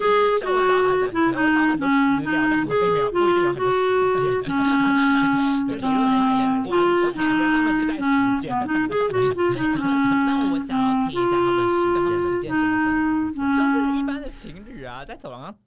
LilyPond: \new Staff \with { instrumentName = "clarinet" } { \time 4/4 \tempo 4 = 135 gis'4 fis'4. e'8 dis'4 | cis'4 dis'4 gis'4 f'4 | fis'2 cis'2~ | cis'4 c'2 f'4 |
dis'2 cis'4 b8 dis'8 | gis'8 fis'8 f'8 dis'8 cis'2 | c'4 f'2. | dis'2 cis'2 | }